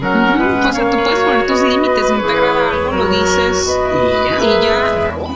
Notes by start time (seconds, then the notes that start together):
0.00 F#3 C#4 A#4 F#5
0.37 G#3 B4
0.72 A#3 C#5 F5
1.10 F#4
1.46 B3 D#5
1.82 B4
2.17 E3 G#4 C#5
2.91 F#3 F#4 A#4
3.65 B3 B4 D#5
4.38 A#3 G#4 E5
4.75 G#3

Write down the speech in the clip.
Ujú, O sea, tú puedes poner tus límites. Si no te agrada algo, lo dices. Y ya. Y ya. Se acabó.